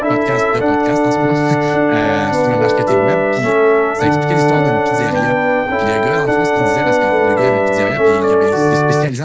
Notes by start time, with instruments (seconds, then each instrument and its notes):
0.00 tuba D4, trombone E4, horn A4, trumpet E5
0.26 tuba C#4
0.58 trombone D4, tuba D4, trumpet F#5
1.15 tuba D3
1.73 tuba D4
2.03 tuba C#4
2.31 tuba B3, horn B4
2.57 tuba A3
2.86 tuba G3, trumpet E5
3.42 tuba A3, trombone C#4, horn A4
3.97 tuba D3, trombone D4, trumpet F#5
4.55 tuba C#4
5.09 tuba B3, horn B4, trumpet G5
5.69 tuba C#4, trombone E4, horn A4
6.24 trombone D4, tuba D4, trumpet F#5
6.56 tuba C#4
6.82 tuba B3, horn B4
7.10 tuba A3
7.36 tuba G3, trumpet E5
7.94 tuba A3, trombone C#4, horn A4
8.22 trumpet D5
8.51 tuba D3, trombone F#4